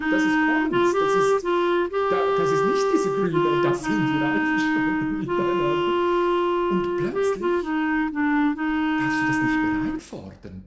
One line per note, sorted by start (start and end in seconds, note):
0.00 0.70 D#4
0.70 0.93 F4
0.93 1.40 G4
1.42 1.89 F4
1.90 3.30 G4
3.30 3.78 F4
3.80 5.23 D#4
5.25 7.12 F4
7.12 7.36 G4
7.39 7.62 F4
7.62 8.10 D#4
8.11 8.55 D4
8.55 9.97 D#4